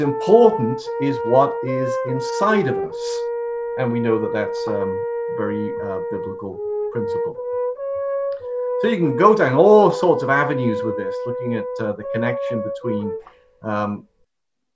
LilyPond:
\new Staff \with { instrumentName = "horn" } { \time 4/4 \tempo 4 = 145 a'2 ais'2 | c''4 ais'4 g'4 ais'4~ | ais'1~ | ais'2.~ ais'8. gis'16~ |
gis'8. ais'4 b'4 cis''4~ cis''16~ | cis''16 b'4. ais'4 b'4~ b'16~ | b'1~ | b'4 cis''2 b'8 a'8 | }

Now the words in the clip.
important is what is inside of us. And we know that that's um, very uh, biblical principle. So you can go down all sorts of avenues with this, looking at uh, the connection between um,